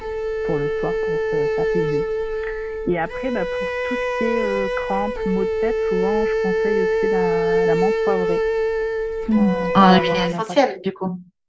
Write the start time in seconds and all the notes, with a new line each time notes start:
0.00 A4
3.09 B4
5.16 A4
9.31 B4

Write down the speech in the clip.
pour le soir, pour s'apaiser. Et après, bah, pour tout ce qui est euh, crampes, maux de tête, souvent, je conseille aussi la, la menthe poivrée. Mmh. en huile essentielle, du coup.